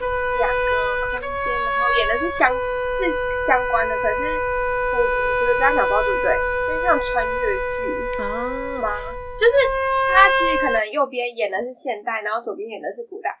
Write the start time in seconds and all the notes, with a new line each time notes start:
0.00 B4
1.21 C#5
2.45 B4
9.61 C5